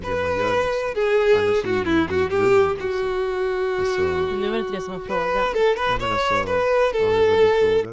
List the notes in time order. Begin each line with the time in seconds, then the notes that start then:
0.03 B4
0.94 G#4
1.64 F#4
1.85 E4
2.09 F#4
2.30 G4
2.79 F#4
5.09 B4
5.54 A4
5.76 B4
5.99 C#5
6.46 B4
6.92 A4